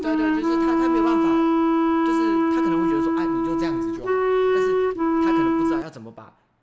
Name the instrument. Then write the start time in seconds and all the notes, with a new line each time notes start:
clarinet
0.00 D#4
0.40 E4
4.03 F#4
4.95 E4